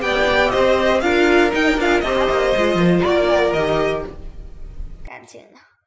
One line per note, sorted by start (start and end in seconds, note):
0.00 0.52 B3
0.00 1.01 G4
0.00 0.52 D5
0.00 0.50 G5
0.50 1.02 C4
0.50 1.02 C5
0.50 1.00 D#5
1.00 1.52 D4
1.00 1.51 F4
1.00 2.04 A#4
1.00 1.51 F5
1.51 1.76 D#4
1.51 1.77 D#4
1.51 1.79 G5
1.77 2.02 D4
1.77 2.04 F4
1.77 2.00 F5
2.00 2.28 C4
2.00 2.55 G4
2.00 3.01 D#5
2.06 3.06 C5
2.29 2.54 A#3
2.56 2.75 G#3
2.56 3.57 F4
2.75 3.00 F3
3.03 3.53 A#3
3.03 4.07 A#4
3.03 3.52 D5
3.52 4.03 D#3
3.52 4.07 G4
3.52 4.03 D#5